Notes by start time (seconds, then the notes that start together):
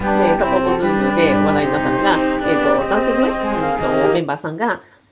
0.00 G3 B3 D4 G4
0.39 C3 C4 E4
0.61 F#4 A4
0.79 G3 D4 G4 B4
1.22 G2
1.58 C3 D#4 C5
2.01 C4
2.39 B3 D4 D5
2.76 C4 D#5
2.84 C4
3.39 G#3 G#4
3.59 A#3 F5
3.79 D#3 A#3 D#5
3.97 G4